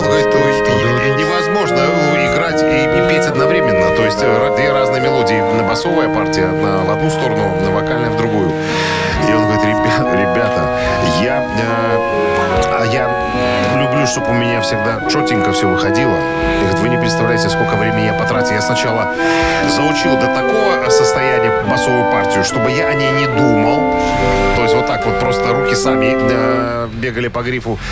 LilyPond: <<
  \new Staff \with { instrumentName = "trumpet" } { \time 4/4 \tempo 4 = 72 dis''2 f''4 fis''4 | dis''4 f''2 g''4~ | g''2~ g''8 ais''4. | gis''2. fis''8 gis''8~ |
gis''2 fis''4 gis''4~ | gis''4 g''4 fis''4 g''4~ | g''4 fis''4 g''4 e''4 | f''2. e''4 | }
  \new Staff \with { instrumentName = "horn" } { \time 4/4 c''2 d''4 dis''4 | ais'4 c''4 ais'2~ | ais'2. dis''4~ | dis''2 cis''2 |
dis''4 cis''4 b'2~ | b'1 | c''2 b'4 a'4~ | a'4 g'8 a'8 b'4 c''4 | }
  \new Staff \with { instrumentName = "trombone" } { \time 4/4 dis'4 gis'2 ais'4 | dis'2 d'4 dis'4~ | dis'2. fis'4~ | fis'4 f'8 dis'8 f'4 fis'4~ |
fis'4 e'4 fis'4 e'4~ | e'2 dis'4 e'4~ | e'8 g'8 a'4 d'4 e'4 | d'2 g'2 | }
  \new Staff \with { instrumentName = "tuba" } { \time 4/4 gis2 f4 dis8 f8 | g4 gis4 ais4 dis4~ | dis2. dis'4 | b2~ b16 ais16 gis8 ais4 |
b4 cis'4 dis'4 e'4 | e2 b4 e'8 d'8 | c'8 b8 a4 b4 cis'4 | d'8 c'8 b8 a8 g4 c'4 | }
>>